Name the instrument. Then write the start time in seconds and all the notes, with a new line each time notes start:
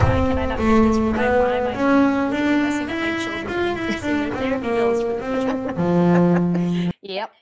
double bass
0.00 C4
0.58 A3
1.16 B3
1.74 C#4
2.31 D4
2.87 E4
3.48 F4
3.75 E4
4.02 D4
4.34 C4
4.62 A#3
5.20 C4
5.77 F3